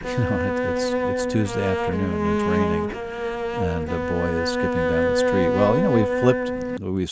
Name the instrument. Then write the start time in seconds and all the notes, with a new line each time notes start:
cello
0.03 B3
1.45 A#3
1.92 G#3
2.93 A#3
3.87 B3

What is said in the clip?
You know, it, it's it's Tuesday afternoon and it's raining, and a boy is skipping down the street. Well, you know, we've flipped, we've